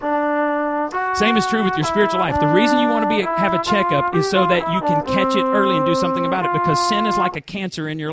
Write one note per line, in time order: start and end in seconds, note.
0.01 0.91 D4
0.91 1.82 F#4
1.82 2.28 E4
2.30 3.21 D4
3.22 3.66 E4
3.66 4.12 F4
4.12 4.34 G4
4.34 4.57 F4
4.59 4.81 E4
4.81 5.04 D4
5.05 6.41 C4
6.41 7.32 F4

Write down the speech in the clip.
Same is true with your spiritual life. The reason you want to be have a checkup is so that you can catch it early and do something about it because sin is like a cancer in your